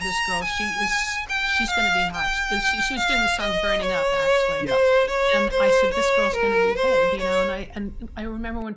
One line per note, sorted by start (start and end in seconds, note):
0.00 0.41 A#5
0.41 1.26 G#5
1.29 1.67 G5
1.67 2.09 F5
2.13 2.96 G5
2.96 3.38 F5
3.39 3.81 D#5
3.81 4.66 C#5
4.66 5.07 C5
5.07 5.50 C#5
5.50 5.91 C5
5.91 6.33 C#5
6.33 6.75 A#4
6.75 7.17 C5
7.19 7.61 C#5